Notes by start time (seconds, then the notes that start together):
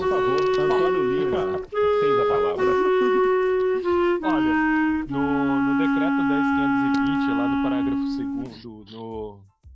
0.00 F#4
1.72 G#4
2.55 F#4
3.81 F4
4.19 D#4
5.09 C#4